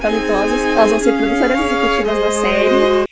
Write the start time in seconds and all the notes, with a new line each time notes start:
0.00 C4 D#4 G#4 G#5
1.01 C#4 F5
1.53 G#4 C#5
2.04 G#3 C5 D#5
2.57 F#4